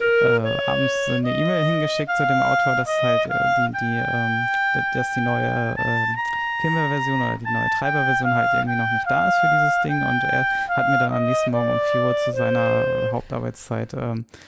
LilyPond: \new Staff \with { instrumentName = "clarinet" } { \time 4/4 \tempo 4 = 146 ais'4 cis''2 dis''4~ | dis''4 f''2 dis''4 | f''4 g''2.~ | g''2 a''4 ais''4~ |
ais''2 a''4 g''4 | f''4 g''4 f''2 | g''2 f''4 dis''4 | d''2 c''2 | }